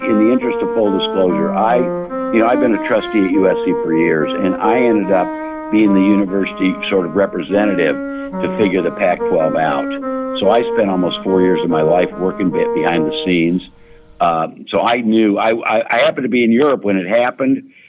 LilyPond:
\new Staff \with { instrumentName = "bassoon" } { \time 4/4 \tempo 4 = 144 c'4 ais4 a4 g4 | f4 c'4 d'8 dis'8 f'4 | ais2 c'4 ais4 | dis'2 g4 gis4~ |
gis2 cis'2 | fis4 gis4 ais8 c'8 cis'4 | c'4 ais4 gis4 ais4 | dis4 gis4 ais4 dis4 | }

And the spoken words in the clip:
In the interest of full disclosure, I, you know, I've been a trustee at USC for years, and I ended up being the university sort of representative to figure the Pac-12 out. So I spent almost four years of my life working be- behind the scenes. Um, so I knew I, I, I happened to be in Europe when it happened,